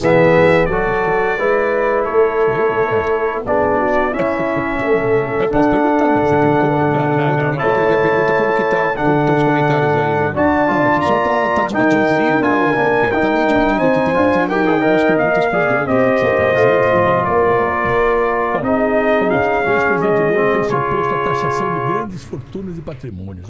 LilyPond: <<
  \new Staff \with { instrumentName = "trumpet" } { \time 4/4 \tempo 4 = 87 e''4 d''2 cis''4~ | cis''4 d''4 e''2 | fis''2. a''4~ | a''4 fis''2 a''4 |
ais''4 g''4 gis''4 g''4 | gis''4 g''4 f''4 dis''4~ | dis''4 d''2 dis''4 | f''4 dis''4 cis''2 | }
  \new Staff \with { instrumentName = "horn" } { \time 4/4 gis'4 a'4 b'4 a'4~ | a'4 gis'8 fis'8 e'4 a'4~ | a'2. cis''4~ | cis''4 a'2 d''4~ |
d''4 ais'2. | c''4 ais'8 dis''4 d''8 c''4~ | c''4 ais'2 gis'4~ | gis'1 | }
  \new Staff \with { instrumentName = "trombone" } { \time 4/4 b4 fis'4 e'2~ | e'4 d'4 cis'2 | d'2. e'4~ | e'4 d'2 fis'8 f'8~ |
f'4 dis'4 f'8 d'8 dis'4~ | dis'8 f'8 g'16 gis'16 ais'4 gis'8 g'4 | f'2. dis'4~ | dis'8 cis'4 c'8 f'2 | }
  \new Staff \with { instrumentName = "tuba" } { \time 4/4 e4 fis4 gis4 a4~ | a4 b4 cis'4 a4 | d'4 d2 a4~ | a4 d2 d'4 |
ais4 dis'4 d'8 ais8 dis'8 d'8 | c'8 d'8 dis'4 ais4 c'8 ais8 | a8 f8 ais2 c'4 | cis'4 gis4 cis2 | }
>>